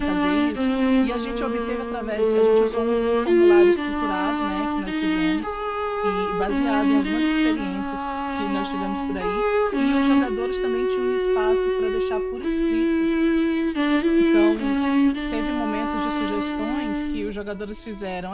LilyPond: \new Staff \with { instrumentName = "viola" } { \time 4/4 \tempo 4 = 111 d'4 c'4 ais2 | a4 ais4 f'4 d'4~ | d'4 dis'4 gis'2 | cis'4 dis'4 cis'2~ |
cis'4 gis'4 cis'4 fis'4~ | fis'2. e'4~ | e'4. d'8 e'4 cis'4 | d'1 | }